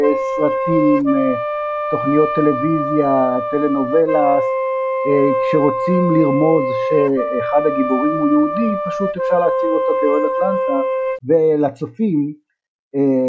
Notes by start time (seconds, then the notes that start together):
0.00 C5
1.04 D5
4.05 C5
7.15 D5
9.16 C5